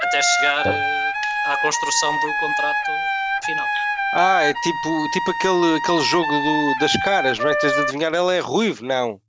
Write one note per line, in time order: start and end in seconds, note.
0.00 0.57 F5
0.57 1.13 G5
1.13 1.70 G#5
1.72 2.27 A#5
2.27 2.83 G#5
2.83 3.40 G5
3.42 3.96 G#5
3.96 4.53 G5
4.54 6.22 A#5
6.22 6.78 A5
6.78 7.35 G5
7.39 7.91 D5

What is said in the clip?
Até chegar uh, à construção do contrato final. Ah, é tipo, tipo aquele, aquele jogo do, das caras, não é? Tens de adivinhar, ela é ruivo, não.